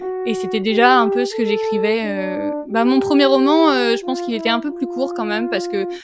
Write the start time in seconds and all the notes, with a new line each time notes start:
0.00 F#4
0.68 G4
1.31 A4
2.02 D4
2.68 G4
4.02 F4
4.31 E4
4.67 F4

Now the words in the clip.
Et c'était déjà un peu ce que j'écrivais. Bah, mon premier roman, je pense qu'il était un peu plus court quand même, parce que